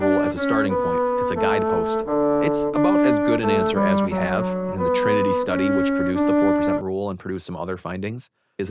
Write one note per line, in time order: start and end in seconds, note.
0.00 0.33 D4
0.36 0.68 C#4
0.68 1.35 B3
1.35 2.03 A3
2.06 2.72 D3
2.72 3.40 D4
3.41 3.74 A3
3.74 4.08 G3
4.09 4.77 F#3
4.77 5.45 B3
5.47 6.13 C#4
6.13 6.81 D4